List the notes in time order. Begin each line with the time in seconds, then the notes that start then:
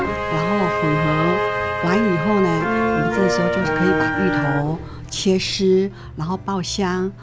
0.00 G#3 G#4 C5 D#5
2.60 A3 F4 F5
3.11 A#3 A#4 D5
3.61 D#3 D#4 G5
4.12 D4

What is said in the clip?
然后混合。完以后呢，我们这时候就是可以把芋头切丝，然后爆香。